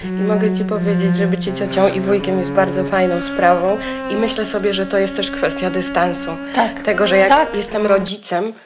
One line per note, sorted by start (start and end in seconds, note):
0.02 0.73 F#3
0.73 1.46 F3
1.46 2.19 C3
2.19 2.92 C#3
2.92 3.65 C#4
3.65 4.38 C4
4.38 6.90 C#4
6.90 7.27 C4
7.31 7.67 A#3
7.70 8.07 G#3